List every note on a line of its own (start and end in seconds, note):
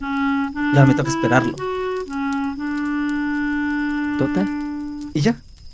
0.00 0.52 C#4
0.52 1.01 D4
1.01 1.53 E4
1.55 2.05 F#4
2.05 2.56 C#4
2.56 5.12 D4